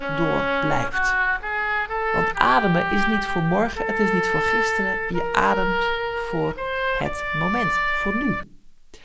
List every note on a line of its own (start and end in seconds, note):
0.00 0.91 C#4
0.92 1.38 F#4
1.42 1.88 G#4
1.88 2.34 A4
2.34 3.75 G4
3.75 5.13 A4
5.13 6.54 A#4
6.56 7.03 C5
7.04 8.43 D5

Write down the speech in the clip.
door blijft. Want ademen is niet voor morgen, het is niet voor gisteren. Je ademt voor het moment, voor nu.